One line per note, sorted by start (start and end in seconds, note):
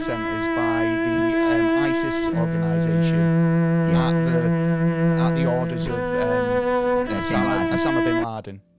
0.00 2.32 E4
2.32 5.85 E3
5.89 7.06 B3
7.06 8.24 E4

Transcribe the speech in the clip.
centers by the um, ISIS organization Yeah. at the at the orders of um, bin Osama, Laden. Osama bin Laden,